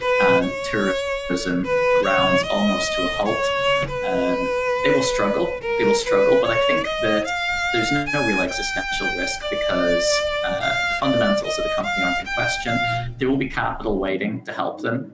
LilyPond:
\new Staff \with { instrumentName = "violin" } { \time 4/4 \tempo 4 = 147 b'4 cis''2. | b'4 cis''4 dis''2 | cis''4. b'2~ b'8~ | b'4.~ b'16 ais'4 b'4 cis''16~ |
cis''8. dis''4 f''2 gis''16~ | gis''8. g''2~ g''16 d''4~ | d''2 f''4 d''4 | dis''4 f''4 g''4 f''4 | }